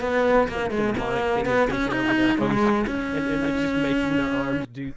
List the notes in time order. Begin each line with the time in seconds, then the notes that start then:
0.00 B3
0.48 A#3
0.70 G#3
0.97 A#3
1.45 B3
1.70 C#4
1.91 D#4
2.38 G#3
2.87 C#4